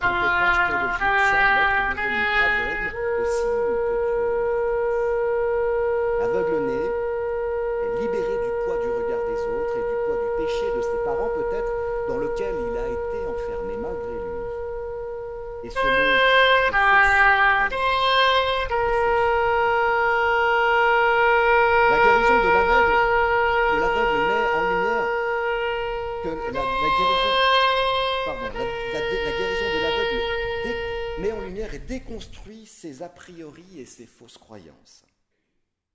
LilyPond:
\new Staff \with { instrumentName = "oboe" } { \time 4/4 \tempo 4 = 61 f'4 g'4 gis'4 ais'4~ | ais'1~ | ais'1~ | ais'1 |
c''4 g'4 c''4 ais'4~ | ais'1~ | ais'2. c''4~ | c''4 ais'2. | }